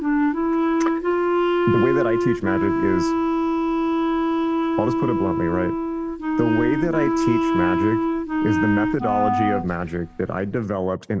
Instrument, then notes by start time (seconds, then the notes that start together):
clarinet
0.00 D4
0.33 E4
1.01 F4
2.41 E4
6.19 D#4
6.88 E4
8.26 D#4
8.96 B3